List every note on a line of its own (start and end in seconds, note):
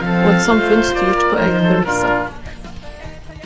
0.00 0.44 F3
0.00 0.46 C4
0.00 0.48 A4
0.00 0.91 F5
0.44 0.89 A3
0.44 1.36 F4
0.44 1.15 C5
0.92 1.38 A#3
0.92 1.37 D5
1.15 1.60 A#4
1.37 1.82 F3
1.37 1.84 D#4
1.37 1.82 C5
1.63 1.86 A4
1.82 2.28 A#2
1.82 2.31 D4
1.82 2.31 F4
1.82 2.29 A#4